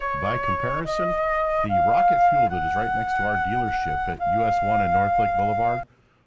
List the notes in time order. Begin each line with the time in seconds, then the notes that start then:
0.00 C#5
0.84 D#5
1.68 F5
2.48 F#5
4.19 F5